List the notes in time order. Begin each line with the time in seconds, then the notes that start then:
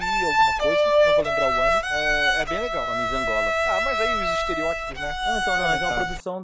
0.00 A5
0.59 D5
1.24 E5
1.83 F#5
2.47 E5
4.95 F#5